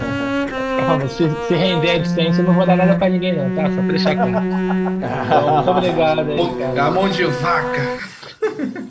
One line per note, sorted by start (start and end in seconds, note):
0.00 0.47 C#4
0.50 1.00 C4
1.01 2.00 A#3
2.00 3.00 F3
3.00 5.00 F#3
5.03 6.98 B2
6.98 7.98 B3